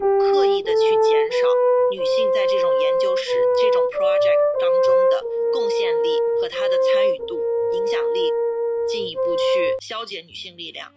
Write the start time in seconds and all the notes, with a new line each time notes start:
0.00 G4
0.64 A4
1.29 B4
1.97 C5
3.25 B4
3.93 D5
4.54 C5
5.21 A#4
6.52 C5
7.19 A#4
9.14 C5